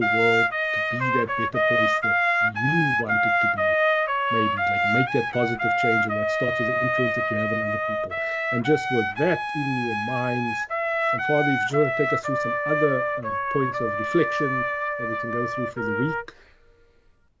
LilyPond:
\new Staff \with { instrumentName = "trumpet" } { \time 4/4 \tempo 4 = 118 f''4 dis''4 c''8 cis''8 dis''4 | f''4 gis''4 f''4 dis''4 | cis''4 f''4 gis''8 fis''8 f''4 | dis''1 |
e''4 fis''4 gis''2~ | gis''4 e''4 fis''4 e''4 | d''2 cis''4 d''4~ | d''2. ais'4 | }